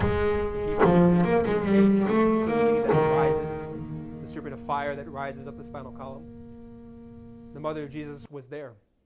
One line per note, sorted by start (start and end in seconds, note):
0.00 0.81 G#3
0.84 1.23 F3
1.23 1.44 A#3
1.45 1.65 G#3
1.65 2.06 G3
2.08 2.48 A3
2.48 2.89 A#3
2.92 3.72 D#3
3.72 8.26 A#3